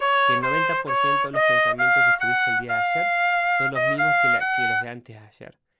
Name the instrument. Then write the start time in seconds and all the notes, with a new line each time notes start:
trumpet
0.00 C#5
0.42 C5
0.86 C#5
1.33 D#5
1.78 F5
2.19 F#5
2.68 F5
3.74 D#5
3.98 F5
4.40 F#5